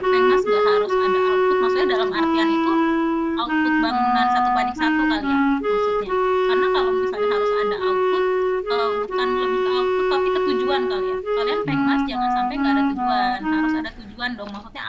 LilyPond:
\new Staff \with { instrumentName = "clarinet" } { \time 4/4 \tempo 4 = 139 fis'4 gis'4 fis'2~ | fis'4 e'2. | dis'4 b2 dis'4 | cis'4 gis'4 fis'2~ |
fis'8 gis'4. fis'2 | gis'4 fis'2.~ | fis'2 gis'4 cis'4 | b4 cis'4 b4 dis'4 | }